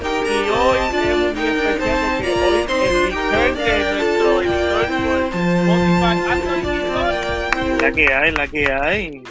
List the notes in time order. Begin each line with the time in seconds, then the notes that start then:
0.00 D#4 G4 A#4 G5
0.24 D4 A#5
0.42 C4 D#5 A5
0.89 D4 F4 D5
1.35 D#4 A#4 G5
1.56 D4
1.78 C4 C5 A5
2.22 A#3 F4 D5 A#5
2.67 C4 D#4 C5 C6
2.88 D4 F4
3.09 D#4 G4 A#4 G5
3.33 C5
3.54 D4 A#4 D5 F5
3.79 G5
3.97 F4 A4 A5
4.19 C4
4.43 A#3 D5 G5
4.86 C4 E4 C5
5.31 F3 F4 A5
6.18 F4
6.44 E4
6.62 D4 D5
6.87 C4
7.07 A#3 G5
7.52 C4 E4 C5
7.74 A#4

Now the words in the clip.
Y hoy es un día especial porque hoy el return de nuestro editor por Spotify, Anthony Tizol. La que hay, la que hay.